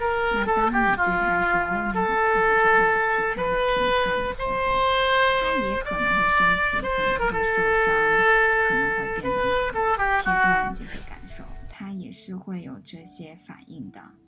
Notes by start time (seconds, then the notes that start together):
0.00 A#4
0.46 A4
0.72 G4
0.97 F4
1.94 A4
3.36 B4
4.38 C5
5.85 D5
6.82 C5
7.19 A#4
7.32 A4
9.23 B4
9.74 A4
9.98 G4
10.25 F#4